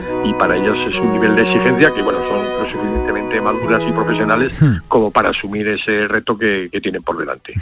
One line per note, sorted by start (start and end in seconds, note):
0.00 0.90 B2
0.00 0.90 D#4
0.00 0.92 F#4
0.00 0.90 B4
0.90 1.82 F#3
0.90 2.68 F#4
0.90 1.81 A#4
0.90 1.80 C#5
1.80 2.70 B3
1.80 2.70 B4
1.80 2.70 D#5
2.68 3.60 B2
2.68 3.58 D#4
2.68 3.60 F#4
2.68 4.50 B4
3.59 4.52 E3
3.59 4.02 E4
3.59 4.49 G#4
4.02 4.47 D#4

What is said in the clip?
y para ellas es un nivel de exigencia que bueno son lo suficientemente maduras y profesionales hmm. como para asumir ese reto que, tienen por delante.